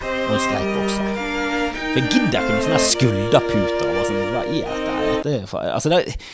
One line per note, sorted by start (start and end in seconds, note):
0.01 0.58 C4
0.01 1.17 G4
0.01 0.55 C5
0.01 1.15 D#5
0.55 1.17 G3
0.55 2.30 A#4
1.15 1.75 A#3
1.15 1.73 D4
1.15 1.73 F5
1.73 2.02 D#4
1.73 2.34 D#4
1.73 2.33 G5
2.02 2.31 D4
2.33 2.92 A3
2.33 2.89 C4
2.33 2.91 C5
2.33 2.62 F5
2.62 2.91 D#5
2.89 4.66 A#3
2.89 4.64 F4
2.89 4.96 A#4
2.89 4.65 D5
4.65 5.23 C4
4.65 5.23 D#4
4.65 5.23 D#5
4.96 5.23 A4